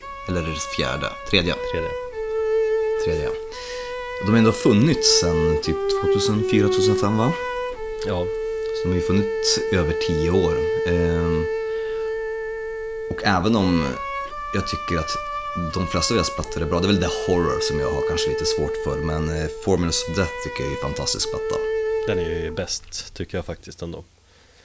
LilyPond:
\new Staff \with { instrumentName = "viola" } { \time 4/4 \tempo 4 = 85 cis''2 b'4 a'4~ | a'4 b'2 a'4 | g'4 fis'4 b'4 a'4~ | a'1~ |
a'2.~ a'16 b'8 cis''16~ | cis''16 d''2 cis''4 a'8.~ | a'1 | b'2 a'2 | }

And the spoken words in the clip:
Eller deras fjärde? Tredje. Tredje Tredje. De har ändå funnits sedan typ 2004-2005 va? Ja, Så de har ju funnits över tio år. Eh, och även om jag tycker att de flesta av deras plattor är bra, det är väl The Horror som jag har kanske lite svårt för, men eh, Formulas of Death tycker jag är en fantastisk platta. den är ju bäst tycker jag faktiskt ändå